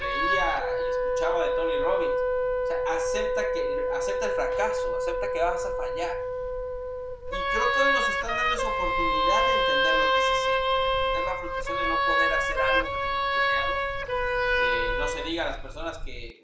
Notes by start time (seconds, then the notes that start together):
0.00 C#5
0.60 B4
7.31 C#5
8.27 D#5
8.57 C5
11.65 C#5
12.55 C5
12.83 C#5
14.08 B4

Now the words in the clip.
leía y escuchaba de Tony Robbins. O sea, acepta, que, acepta el fracaso, acepta que vas a fallar. Y creo que hoy nos están dando esa oportunidad de entender lo que se siente, de entender la frustración de no poder hacer algo que teníamos planeado. Eh, no se diga a las personas que